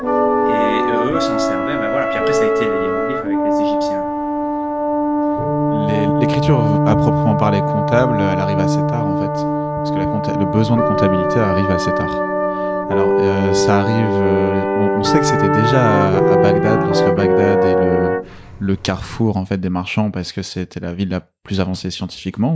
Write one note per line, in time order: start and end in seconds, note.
0.00 1.07 B3
0.00 1.09 D4
0.00 0.57 G#4
0.00 1.12 D5
0.58 1.11 F#4
1.10 2.17 C#4
1.10 3.25 C#4
1.10 2.18 E4
1.10 3.25 E5
2.18 3.23 A3
2.18 12.88 A4
3.23 5.37 D4
3.23 15.83 D4
3.23 10.75 F#5
5.38 10.74 D3
10.76 12.88 F#3
10.76 12.90 D5
12.88 15.02 G3
12.88 15.56 G4
12.88 15.04 B4
15.04 16.11 D3
15.04 16.11 A4
15.57 16.65 F#4
15.83 16.10 C4
16.10 17.17 E3
16.10 16.62 B3
16.10 17.16 G4
16.62 16.88 C#4
16.62 16.88 E4
16.88 17.17 B3
16.88 17.15 D4
17.16 18.25 F#3
17.16 18.24 A#3
17.16 18.26 C#4
17.16 18.23 F#4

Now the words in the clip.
et eux s'en servaient. Ben voilà. Puis après, ça a été les hiéroglyphes avec les Égyptiens. L'écriture à proprement parler comptable, elle arrive assez tard en fait, parce que la le besoin de comptabilité arrive assez tard. Alors euh, ça arrive, euh, on, on sait que c'était déjà à, à Bagdad lorsque Bagdad est le le carrefour en fait des marchands parce que c'était la ville la plus avancée scientifiquement